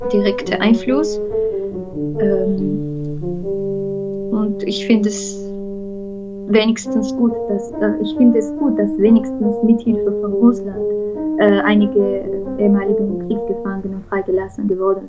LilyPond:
\new Staff \with { instrumentName = "tuba" } { \time 4/4 \tempo 4 = 140 b4 fis4 gis4 a8 g8 | fis8 d8 a4 d4. f8 | g1~ | g1 |
c'4 ais4 dis'4 d'4 | dis'4 c'4 ais4 gis4 | g4 gis4 dis'4 d'8 c'8 | b8 g8 c'8 ais8 a8 f8 ais4 | }